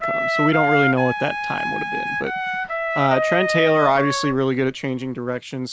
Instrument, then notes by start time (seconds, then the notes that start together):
trumpet
0.00 E5
0.52 F5
0.96 G#5
2.24 F#5
2.68 E5
3.10 D#5
3.94 C#5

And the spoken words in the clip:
cone, so we don't really know what that time would have been. But uh, Trent Taylor, obviously really good at changing directions,